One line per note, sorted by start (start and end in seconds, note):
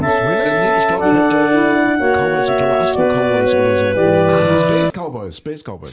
0.00 1.01 C#4
0.00 1.50 A4
0.00 0.98 E5
0.00 0.99 A5
0.99 1.99 D4
0.99 1.97 D5
0.99 2.47 F#5
1.50 1.97 E4
1.97 2.96 A#3
1.97 3.93 F#4
1.97 2.96 C#5
2.47 2.93 E5
2.93 3.94 B3
2.93 4.90 B4
2.93 3.42 D5
3.45 3.94 C#5
3.93 4.90 E3
3.93 4.42 G4
3.93 4.90 D5
4.43 4.90 E4